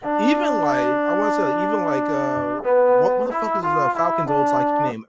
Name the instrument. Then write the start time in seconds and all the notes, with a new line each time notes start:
trombone
0.03 D4
2.63 B3
3.30 E4
3.63 F4
3.95 E4
4.27 D4